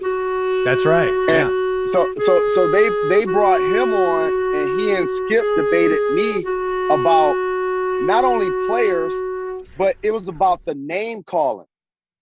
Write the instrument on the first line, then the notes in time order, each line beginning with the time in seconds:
clarinet
0.00 F#4
2.15 G#4
3.24 F#4
5.36 G#4
6.42 F#4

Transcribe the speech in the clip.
That's right. And yeah. So so so they they brought him on and he and Skip debated me about not only players, but it was about the name calling.